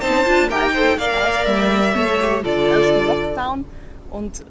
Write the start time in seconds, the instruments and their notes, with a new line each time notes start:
0.00 cello C4, viola D#4, violin C5 A5
0.25 cello D4, viola F4
0.47 cello D#4, viola G4, violin A#4 G5
0.73 viola A4, violin C5
0.97 cello A#3, viola A#4, violin D5 F5
1.45 cello G3, violin E5
1.95 cello A3, viola A4, violin C#5
2.20 viola G4
2.43 cello D3, viola F4, violin A4 D5